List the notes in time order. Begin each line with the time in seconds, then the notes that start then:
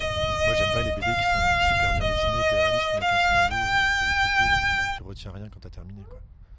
0.00 D#5
1.01 F5
2.00 D#5
3.01 F5
3.50 G5